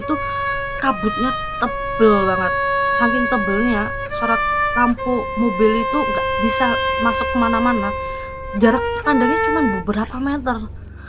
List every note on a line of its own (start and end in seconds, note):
0.00 0.82 C#5
0.83 1.64 D#5
1.64 4.09 C#5
4.09 4.92 D5
4.97 8.61 C5
8.61 9.02 A#4
9.03 9.85 A4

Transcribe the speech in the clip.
itu kabutnya tebel banget. Saking tebelnya sorot lampu mobil itu nggak bisa masuk ke mana-mana. Jarak pandangnya cuma beberapa meter.